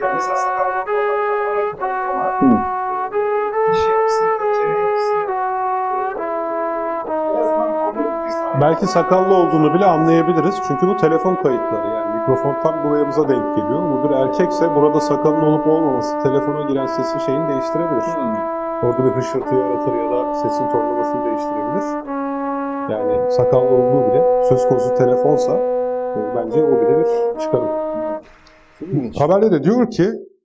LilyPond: \new Staff \with { instrumentName = "trombone" } { \time 4/4 \tempo 4 = 68 fis'4 gis'4 fis'4. gis'8 | a'4 gis'4 fis'4 e'4 | dis'4 e'4 fis'2~ | fis'4 e'2 d'4~ |
d'2. e'4~ | e'2 d'2~ | d'4 cis'4 b2~ | b2 ais4 dis'4 | }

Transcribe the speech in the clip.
Yani mesela sakallı olup olmadığını anlamayız belki ama Hmm. e, diş yapısını, çene yapısını e, en azından bu konuda fikir sahibi. Belki sakallı olduğunu bile anlayabiliriz. Çünkü bu telefon kayıtları. Yani mikrofon tam burayımıza denk geliyor. Bu bir erkekse burada sakalın olup olmaması telefona giren sesin şeyini değiştirebilir. Hmm. Orada bir hışırtı yaratır ya da sesin tonlamasını değiştirebilir. Yani sakallı olduğu bile söz konusu telefonsa e, bence o bile bir çıkarım. Hmm. Haberde de diyor ki